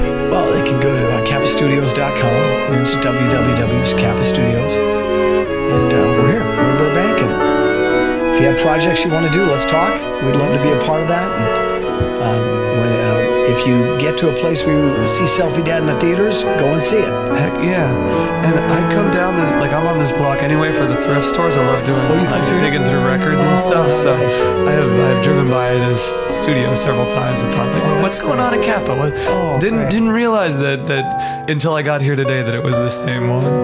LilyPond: <<
  \new Staff \with { instrumentName = "violin" } { \time 4/4 \tempo 4 = 66 cis''2 dis''4 e''4 | dis''2 cis''4 e''4 | fis''4 gis''4 fis''8 e''8 dis''4 | e''4 dis''2. |
cis''4 dis''2. | gis''2. e''4 | fis''4. e''8 dis''4 cis''4 | dis''1 | }
  \new Staff \with { instrumentName = "violin" } { \time 4/4 gis'4 cis''4 c''4 cis''4~ | cis''4 c''4 gis'4 cis''4~ | cis''8 b'4. cis''4 b'4 | cis''4 b'2. |
cis''4 b'2.~ | b'2. cis''4~ | cis''4 b'8 ais'8 b'4 ais'4 | b'2 cis''4 c''4 | }
  \new Staff \with { instrumentName = "viola" } { \time 4/4 e'2 gis'2 | a'4 gis'8 fis'8 e'4 gis'4 | fis'4 e'8 dis'8 cis'4 fis'4~ | fis'1~ |
fis'1 | e'2~ e'8 fis'8 gis'4 | cis'4 fis'2.~ | fis'4 gis'4 ais'4 gis'4 | }
  \new Staff \with { instrumentName = "cello" } { \time 4/4 cis'4 a4 gis4 cis'4 | fis4 gis4 cis4 cis'4 | dis'4 e'4 ais4 b4 | ais4 b2. |
ais4 b2 b,4 | e4 e'4. dis'8 cis'8 b8 | ais8 gis8 fis4 b4 fis4 | b8 ais8 gis4 g4 gis4 | }
>>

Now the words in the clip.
Well, they can go to uh, kappastudios.com. You know, just www.kappastudios. And uh, we're here. We're in Burbank. And if you have projects you want to do, let's talk. We'd love to be a part of that. And uh, when uh, if you get to a place where you see Selfie Dad in the theaters, go and see it. Heck yeah! And I come down this like I'm on this block anyway for the thrift stores. I love doing Oh, you like through? digging through records and Oh, stuff. So nice. I have I've driven by this studio several times and thought like, Oh, what's going great. on at Kappa? What, Oh, didn't great. didn't realize that that until I got here today that it was the same one.